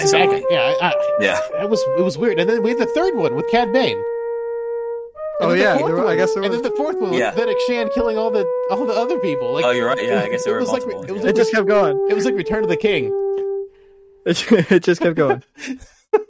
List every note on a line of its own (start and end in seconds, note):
0.00 0.41 G4
0.41 0.84 C5
0.88 1.26 D5
1.26 1.48 D#5
1.50 1.71 D5
1.71 2.14 C5
2.14 5.14 A#4
5.14 5.34 D#5
5.34 5.55 D5
5.59 5.80 C5
5.80 5.98 A#4
5.98 6.41 A4
6.44 6.64 A#4
6.64 6.85 G#4
6.85 7.27 F#4
7.31 7.74 B4
7.74 8.13 C#5
8.13 11.13 B4
11.15 11.56 A4
11.56 12.42 G4
12.42 12.84 A4
12.84 13.69 G4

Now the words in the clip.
He's a bad guy. Yeah, I, I, Yeah. that was it was weird. And then we had the third one with Cad Bane. And Oh, then the yeah, fourth there were- I guess there and then the fourth one Yeah. with Fennec Shand killing all the all the other people. Like, Oh, you're right. Yeah, I guess there it were was like multiple it was ones, it just kept going. it was like Return of the King, It, it just kept going.